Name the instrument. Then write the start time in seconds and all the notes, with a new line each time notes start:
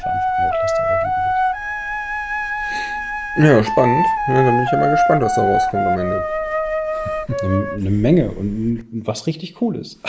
flute
0.00 F#5
0.51 E5
1.04 F#5
1.52 G#5
3.64 A5
4.16 G#5
4.66 F5
5.19 F#5
5.73 F5
5.96 D#5
7.29 C#5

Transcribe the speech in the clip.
Verantwortung der Cluster übergeben wird. Ja, spannend. Ja, da bin ich ja mal gespannt, was da rauskommt am Ende. Eine, eine Menge und was richtig cool ist.